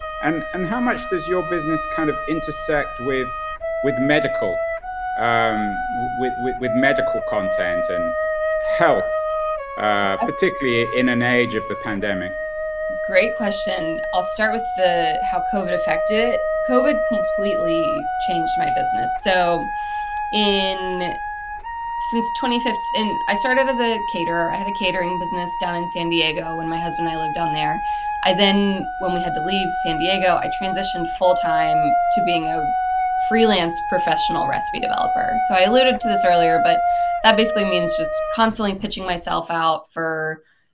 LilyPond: \new Staff \with { instrumentName = "flute" } { \time 4/4 \tempo 4 = 50 dis''2. e''4 | fis''4. e''8 dis''2 | cis''2 dis''2 | fis''4 dis''2 fis''4 |
gis''2 ais''2~ | ais''2 gis''2 | fis''2 f''4 fis''4 | gis''4 fis''4 f''4 dis''4 | }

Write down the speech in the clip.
And and how much does your business kind of intersect with with medical um, with, with, with medical content and health uh, particularly in an age of the pandemic? Great question. I'll start with the how covid affected it. Covid completely changed my business. So in since 2015 i started as a caterer. I had a catering business down in san diego when my husband and i lived down there i then when we had to leave san diego i transitioned full-time to being a freelance professional recipe developer. So i alluded to this earlier but that basically means just constantly pitching myself out for